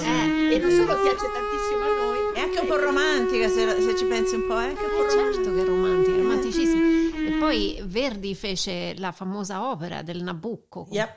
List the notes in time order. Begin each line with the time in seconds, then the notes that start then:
0.00 D#4
0.60 F4
0.86 G4
1.17 G#4
2.37 F#4
4.76 G#4
5.33 F#4
6.53 E4
7.12 D#4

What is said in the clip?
Eh, e non solo piace tantissimo a noi. È anche un po' romantica, se, se, ci pensi un po', è anche un po' eh, romantica. Certo che è romantica, è romanticissima. E poi Verdi fece la famosa opera del Nabucco con, yep.